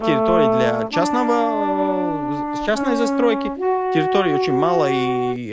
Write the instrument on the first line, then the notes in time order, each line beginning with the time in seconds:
saxophone
0.00 A3
0.90 D4
2.70 C#4
3.57 F#4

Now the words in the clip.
территорий для частного, частной застройки территории очень мало, и